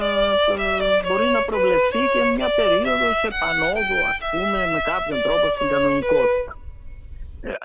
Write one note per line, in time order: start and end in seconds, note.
0.00 0.57 D5
0.58 0.80 E5
0.80 1.03 D5
1.03 1.48 C#5
1.52 1.91 B4
1.91 2.37 C#5
2.40 2.84 D5
2.84 3.30 E5
3.30 3.75 F#5
3.75 4.20 G5
4.21 5.11 E5
5.11 5.56 D5
5.57 6.01 C#5
6.01 6.47 B4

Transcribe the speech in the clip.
ε, μπορεί να προβλεφθεί και μια περίοδος επανόδου ας πούμε με κάποιον τρόπο στην κανονικότητα. Ε,